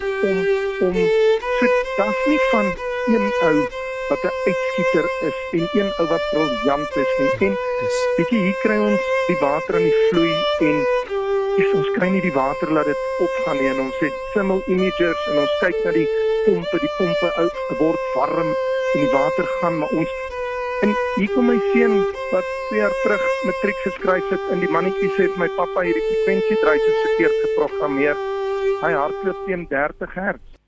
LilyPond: \new Staff \with { instrumentName = "violin" } { \time 4/4 \tempo 4 = 65 g'4 a'8 b'8 c''4 b'4 | c''2 d''4. c''8 | b'4 c''4. a'8 d''8 b'8 | g'4 c''2. |
d''4 a'4 d''4 c''4~ | c''2 b'4 g'4 | c''2 g'2 | a'2 g'2 | }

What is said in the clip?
om om so das nie van een ou wat 'n uitskieter is en een ou wat briljant is nie. Ja, en dis weet jy hier kry ons die water aan die vloei en dis ons kry nie die water laat dit opgaan nie en ons het thermal imagers en ons kyk na die pompe, die pompe uit word warm en die water gaan maar ons en hier kom my seun wat 2 jaar terug matriek geskryf het in die mannetjie sê vir my pappa hierdie frekwensiedryf is verkeerd geprogrammeer. Hy hardloop teen 30 Hz.